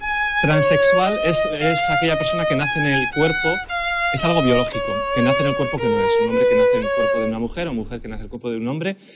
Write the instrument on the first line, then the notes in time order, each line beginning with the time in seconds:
violin
0.00 G#5
0.51 C#5
1.03 D#5
1.60 F5
2.08 D#5
2.60 G#5
3.12 F#5
3.69 F5
4.17 D#5
4.72 C#5
5.77 A#4
6.30 B4
6.82 C#5